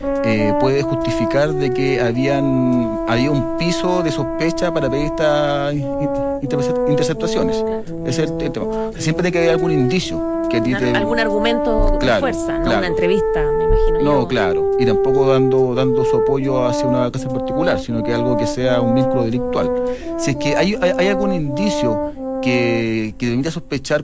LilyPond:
\new Staff \with { instrumentName = "horn" } { \time 4/4 \tempo 4 = 84 cis'8 d'8 e'4 fis'4 e'4~ | e'1 | cis'4 b4 a4 e4 | a8 e8 fis'4 e'4 d'4~ |
d'4 e'4 a'2 | g'2 a'4 d'4 | c'4 d'4 c'4 b4 | e'8 d'8 c'4 d'4 c'4 | }